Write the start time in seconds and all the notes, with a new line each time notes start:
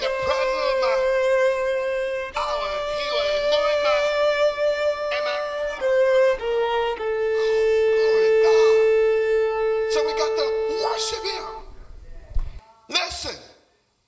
0.00 C5
2.33 D5
5.80 C5
6.39 A#4
6.98 A4